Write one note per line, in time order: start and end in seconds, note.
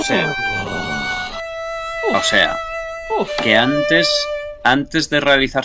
0.00 0.65 G5
0.66 1.31 F#5
1.32 3.27 E5
3.27 4.57 D5